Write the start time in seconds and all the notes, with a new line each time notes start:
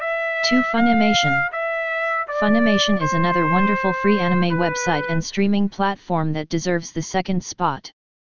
0.00 E5
0.76 F5
1.52 E5
2.27 D5
3.00 C5
4.49 B4